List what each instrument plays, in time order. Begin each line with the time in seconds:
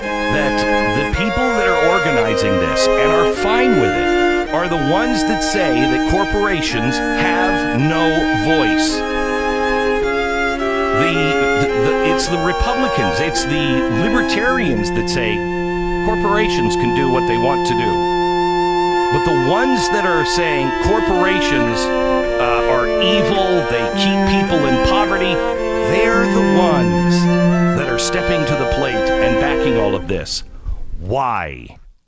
0.00 cello G#3, viola D#4, violin C5 G#5
1.13 cello A#3, viola A#4, violin C#5 F5
2.23 cello C4, violin C5 D#5
2.79 viola G#4
3.34 cello D4, viola F#4, violin A#4 F5
3.92 viola F4
4.46 cello D#4, viola D#4, violin G5
6.68 viola A#3, cello D4, violin G#5
7.78 cello D#4, viola D#4, violin G5
8.87 cello C4, violin G#4 G#5
10.02 cello C#4, viola F4, violin F5
10.58 violin G4 E5
11.13 violin G#4 F5
11.68 cello C4, violin G5
12.24 cello A#3, violin C#5
13.33 cello C4, viola E4, violin C5
13.91 violin G#5
14.47 cello F3, viola F4
14.76 violin A5
18.91 cello F4
20.60 cello E4
21.12 cello D4, violin D5
21.69 cello C4
22.25 cello A#3
22.80 cello A3
23.34 cello A#3, violin G5
23.92 cello G3
24.47 cello C4, viola E4, violin C5
25.04 cello A#3
25.56 cello A3, viola F4, violin A5
26.12 cello G3
26.69 cello F3
27.25 violin D5
27.51 violin E5
27.78 cello A#3, violin D5 G5
28.89 viola E4, violin C5
28.95 cello C4
29.45 violin A#4